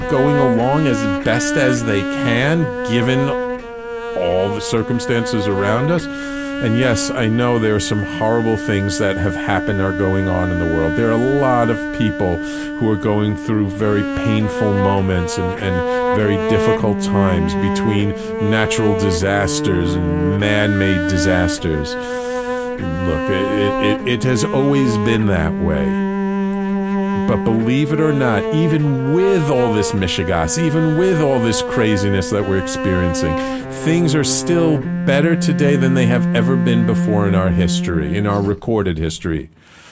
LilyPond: \new Staff \with { instrumentName = "cello" } { \time 4/4 \tempo 4 = 50 b8 cis'8 d'8 cis'8 b4 ais4 | b4 cis'4 d'2~ | d'2.~ d'8 cis'8 | b8 ais8 b8 a8 g4 a4 |
d4 d'4 b4 c'4 | gis4 g2 a4 | ais4 b2 c'4 | c4 f2. | }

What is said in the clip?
going along as best as they can given all the circumstances around us. And yes, I know there are some horrible things that have happened or going on in the world. There are a lot of people who are going through very painful moments and, and very difficult times between natural disasters and man made disasters Look, it, it, it has always been that way. But believe it or not, even with all this mishigas, even with all this craziness that we're experiencing, things are still better today than they have ever been before in our history, in our recorded history.